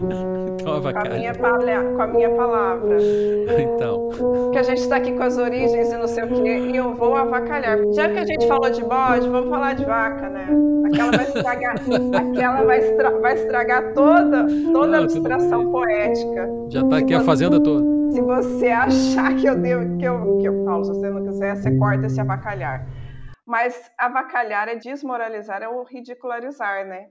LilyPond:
\new Staff \with { instrumentName = "tuba" } { \time 4/4 \tempo 4 = 86 fis2 b4 ais4 | gis4 ais4 b2 | ais4 b4 ais4 gis4 | ais4 b4 cis'4 d'4 |
cis'4 b4 a2 | d'4 e'4 f'4 ais4 | c'4 d'4 b4 c'4 | f4 g2 c4 | }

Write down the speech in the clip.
então Com a avacalha. minha, palha- com a minha palavra. Então, que a gente está aqui com as origens e não sei o quê, e eu vou avacalhar. Já que a gente falou de bode, vamos falar de vaca, né? Aquela vai estragar, aquela vai, estra- vai estragar toda, toda a não, tudo abstração poética. Já tá Se aqui a você- fazenda toda. Se você achar que eu devo, que eu, que eu, Paulo, se você não quiser, você corta esse avacalhar. Mas avacalhar é desmoralizar, é o ridicularizar, né?